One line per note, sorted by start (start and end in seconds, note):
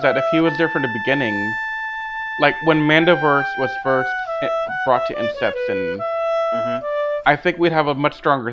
0.00 0.43 E5
0.44 2.98 A5
2.98 3.83 G5
3.83 4.26 F#5
4.26 4.68 E5
4.68 4.89 F#5
4.90 5.11 E5
5.12 5.33 D5
5.34 5.54 C#5
5.54 5.96 B4
5.98 6.81 E5
6.81 7.23 D5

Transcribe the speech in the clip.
that if he was there from the beginning, like when Mandoverse was first eh, brought to Inception, hmm I think we'd have a much stronger